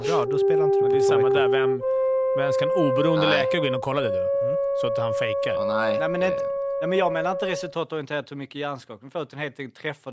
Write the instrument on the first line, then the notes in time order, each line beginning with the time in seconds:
horn
0.00 G#4
0.24 G4
1.79 C5
3.88 C#5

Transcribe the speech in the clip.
Bra, då spelar inte du på det är två samma veckor. där. Vem, vem ska en oberoende Nej. läkare gå in och kolla det då? Mm. Så att han fejkar. Ja, nej. Nej men, det- inte, nej men jag menar inte resultatorienterat hur mycket hjärnskakning du får, utan helt enkelt träffar